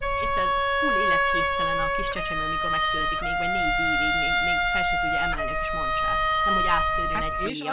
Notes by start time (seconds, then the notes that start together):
0.01 C#5
2.15 D#5
3.21 F5
5.36 D#5